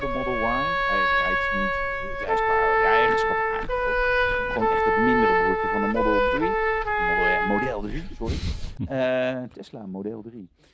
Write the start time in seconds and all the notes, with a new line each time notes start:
0.00 C#5
2.27 A4
3.69 B4
4.59 A4
5.94 B4
6.40 A4
6.85 G#4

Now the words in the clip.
de Model Y. Hij rijdt niet, hij is qua rijeigenschap eigenlijk ook gewoon echt het mindere broertje van de Model 3. Model, Model 3, sorry. Eh, Tesla Model 3.